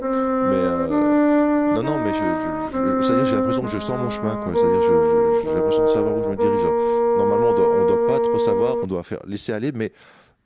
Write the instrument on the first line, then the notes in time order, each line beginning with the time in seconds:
bassoon
0.00 C4
0.88 D4
1.82 D#4
2.71 C4
3.61 G#3
4.52 A#3
5.43 D#3
6.36 A#3